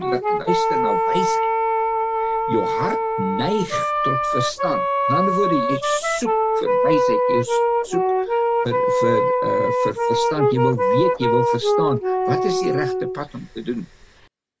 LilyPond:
\new Staff \with { instrumentName = "saxophone" } { \time 4/4 \tempo 4 = 145 fis'8 gis'8 a'2.~ | a'1~ | a'4 d''2 cis''4~ | cis''2 d''8 e''8 a'4 |
b'2 ais'4 fis'4 | ais'4 b'2. | ais'4 gis'8 ais'8 b'4 ais'4 | gis'4 fis'2. | }